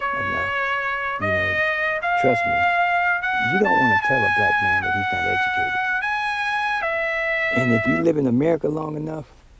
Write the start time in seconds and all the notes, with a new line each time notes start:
0.00 C#5
1.20 D#5
2.01 F5
3.21 F#5
3.64 A5
4.01 G#5
4.82 F#5
6.01 G#5
6.82 E5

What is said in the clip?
enough, you know, trust me, you don't want to tell a black man that he's not educated. And if you live in America long enough,